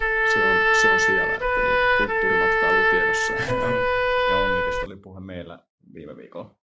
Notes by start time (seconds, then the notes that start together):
0.00 A4
1.40 B4
2.07 A4
3.47 B4